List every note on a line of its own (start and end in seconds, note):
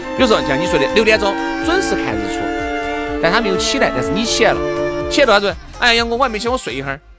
0.00 1.05 C4
0.00 1.06 D#4
0.00 1.04 C5
0.00 1.05 A5
1.04 2.14 C#4
1.04 2.63 E4
1.04 1.57 A#4
1.11 2.11 G5
1.60 5.28 A4
2.11 3.19 D4
2.11 3.16 F5
2.63 3.68 D4
3.19 4.24 A3
3.19 4.24 E5
3.73 4.25 C#4
4.24 5.31 D3
4.24 5.30 F4
4.24 5.29 D5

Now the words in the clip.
比如说像你说的六点钟准时看日出，但他没有起来，但是你起来了，起来了啥子？哎呀，杨哥我还没起，我睡一会儿。